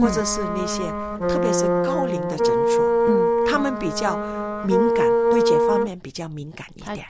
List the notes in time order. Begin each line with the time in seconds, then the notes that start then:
0.03 G#3
1.19 F3
2.37 A#3
3.53 G#3
4.68 A#3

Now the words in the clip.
或者是那些特别是高龄的诊所，嗯，他们比较敏感，对这方面比较敏感一点。